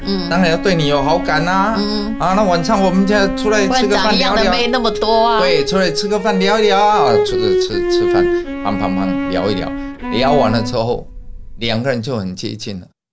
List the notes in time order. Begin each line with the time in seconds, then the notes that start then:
0.00 C#4
2.28 C4
4.61 G#4
6.16 A#4
6.91 G#4
7.28 F#4
7.72 F4
8.44 C#4
10.01 B3